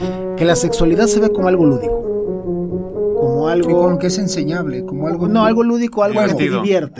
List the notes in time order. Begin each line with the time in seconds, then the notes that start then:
0.00 F#3
0.48 B3
0.68 A#3
0.91 G#3
1.37 C#4
1.60 B3
1.81 A#3
2.02 G#3
2.26 F#3
2.45 F3
2.70 F#3
2.94 G#3
3.14 A#3
3.62 B3
3.84 C#4
4.06 F#3
5.18 F3
5.42 F#3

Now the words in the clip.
Que la sexualidad se ve como algo lúdico. Como Sí, algo... como que es enseñable, como algo... no, que- algo lúdico, algo que te divierte.